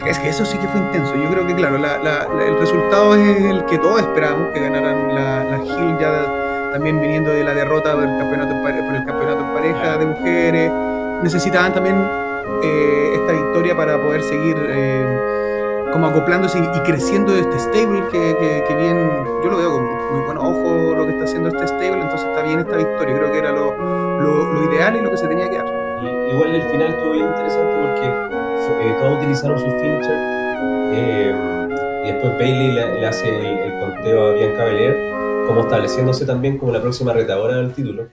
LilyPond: <<
  \new Staff \with { instrumentName = "trumpet" } { \time 4/4 \tempo 4 = 53 f''2 dis''4 cis''8 dis''8~ | dis''4 f''4 dis''4 gis''4 | fis''2 f''4 dis''4~ | dis''2 f''4 cis''4 |
dis''4 cis''4 dis''4 f''4 | dis''4 cis''2 dis''4 | f''4 fis''4 dis''8 gis''8 fis''4 | f''4 dis''8 f''16 fis''16 dis''2 | }
  \new Staff \with { instrumentName = "horn" } { \time 4/4 gis'2.~ gis'8 g'8 | gis'1 | ais'4 gis'2.~ | gis'4 c''4 cis''4 f'4 |
c''4 ais'4 gis'4. ais'8 | c''4 cis''8 b'8 cis''4 b'4~ | b'4 ais'4 fis'4 gis'4~ | gis'4 ais'4 gis'4. fis'8 | }
  \new Staff \with { instrumentName = "trombone" } { \time 4/4 cis'2 c'4 cis'4 | dis'4 cis'4 dis'2 | cis'4 dis'4 cis'4 c'4~ | c'4 gis'2 ais'4 |
f'2 dis'4 cis'4 | gis'2 fis'2 | gis'4 cis'4 dis'2 | cis'2. c'4 | }
  \new Staff \with { instrumentName = "tuba" } { \time 4/4 cis2 gis4 ais4 | c'4 cis'2 c'4 | ais4 c'4 cis'4 gis4~ | gis2 cis'4 c'8 ais8 |
a4 ais4 c'4 cis'4 | gis4 f4 ais4 b8 ais8 | gis4 ais4 b4 c'4 | cis'4 fis4 gis2 | }
>>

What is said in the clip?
Es que eso sí que fue intenso. Yo creo que, claro, la- la- la- el resultado es el que todos esperábamos, que ganaran la, la Hill ya también viniendo de la derrota por el campeonato en, por el campeonato en pareja Claro. de mujeres. Necesitaban también eh, esta victoria para poder seguir eh, como acoplándose y, y creciendo de este stable que, que- que bien, yo lo veo con muy buenos ojos lo que está haciendo este stable, entonces está bien esta victoria. Creo que era lo, lo- lo ideal y lo que se tenía que dar. Y, igual el final estuvo bien interesante porque fue- eh, todos utilizaron sus finisher eh, y después Bailey le, le hace el, el conteo a Bianca Belair como estableciéndose también como la próxima retadora del título.